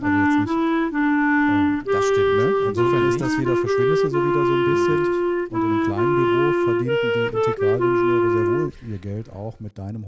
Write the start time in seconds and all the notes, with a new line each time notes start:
0.00 D4
0.45 E4
0.90 D4
1.85 G4
2.74 F4
3.19 D#4
3.42 F4
3.65 G4
4.10 F4
5.50 E4
5.94 F4
6.85 A#4
7.32 A4
7.57 G4
7.78 F4